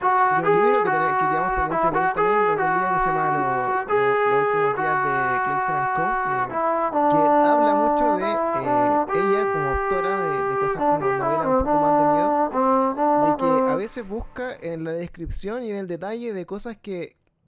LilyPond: \new Staff \with { instrumentName = "trombone" } { \time 4/4 \tempo 4 = 139 fis'4 gis'4 fis'2 | e'8 fis'8 gis'4 fis'2~ | fis'4 gis'2 fis'4~ | fis'2. e'4 |
d'2. e'4 | d'4 g'2.~ | g'4 d'8 g'8 e'8 c'8 d'4~ | d'4 c'4 d'4 c'4 | }